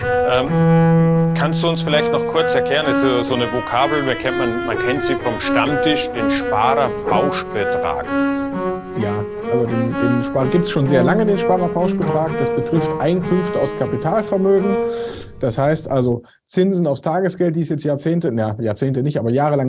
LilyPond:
\new Staff \with { instrumentName = "double bass" } { \time 4/4 \tempo 4 = 127 b4 e2. | ais4 b4 cis'4 dis'4 | e'4 f'4 fis'8 f'8 dis'8 cis'8 | b4 cis'8 b8 ais8 gis8 fis4 |
b4 cis'4 fis4 gis4 | ais8 c'8 cis'4 gis4 f4 | ais8 gis8 g8 dis8 ais4 dis4 | gis2. ais4 | }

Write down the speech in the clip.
Ähm, kannst du uns vielleicht noch kurz erklären, ist so, eine Vokabel, man kennt, man, man kennt sie vom Stammtisch, den Sparerbauschbetrag. Ja, also den, den Spar gibt es schon sehr lange, den Sparerpauschbetrag. Das betrifft Einkünfte aus Kapitalvermögen. Das heißt also Zinsen aufs Tagesgeld, die es jetzt Jahrzehnte, ja, Jahrzehnte nicht, aber jahrelang